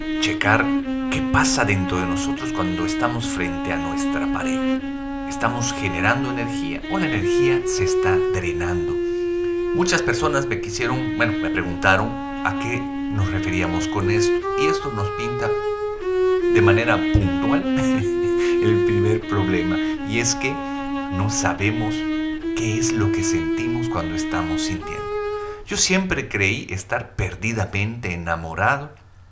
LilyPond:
\new Staff \with { instrumentName = "viola" } { \time 4/4 \tempo 4 = 75 dis'8 cis'8 c'4 cis'4 dis'4 | cis'4. c'8 cis'2~ | cis'8 dis'8 f'8 fis'4 f'4.~ | f'4. dis'4 cis'4.~ |
cis'8 dis'4 f'8 g'8 gis'4. | fis'8 f'8 dis'8 cis'8 c'8 f'4. | dis'4 cis'2 dis'4 | e'2 dis'4 gis'4 | }